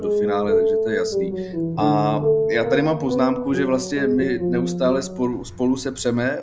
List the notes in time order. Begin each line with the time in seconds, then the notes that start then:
0.00 G#3
0.46 A3
1.11 G3
1.31 F#3
1.52 E3
1.77 D3
2.21 A3
2.64 A#3
3.07 B3
3.53 F#3
3.95 G#3
4.19 F#3
4.39 F3
4.83 F#3